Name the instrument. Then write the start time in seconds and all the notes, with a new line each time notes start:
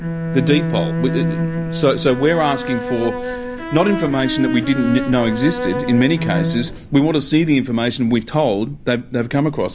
cello
0.00 E3
2.08 B3
3.58 E4
4.11 D#4
4.62 C#4
5.13 B3
6.15 E3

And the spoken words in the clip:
the deed poll. Uh, so so we're asking for not information that we didn't know existed in many cases. We want to see the information we've told they've, they've come across.